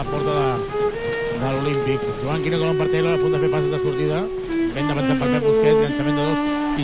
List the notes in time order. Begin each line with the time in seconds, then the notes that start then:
0.04 G4
0.69 G#4
0.93 A#4
1.39 G#4
2.30 F#4
4.48 E4
4.77 D4
4.97 C4
5.19 B3
5.41 A3
5.87 D4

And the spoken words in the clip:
la porta de, de l'Olímpic. Joan Quino Colom per Taylor, a punt de fer passes de sortida. Ben d'avançar per Pep Busquets, llançament de dos i